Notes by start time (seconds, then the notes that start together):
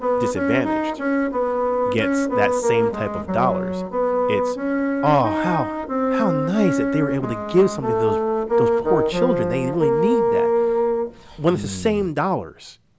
0.00 B3
0.34 C#4
0.63 D#4
0.98 C#4
1.31 B3
1.97 C#4
2.29 B3
2.61 A#3
2.91 G#3
3.27 F#3
3.90 B3
4.54 C#4
5.23 D#4
5.88 C4
6.52 C#4
7.21 G#3
7.81 A3
8.48 A#3
8.83 D#3
9.11 F3
9.79 A#3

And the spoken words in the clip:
disadvantaged gets that same type of dollars, it's oh how how nice that they were able to give something to those those poor children. They really need that. When it's the hmm. same dollars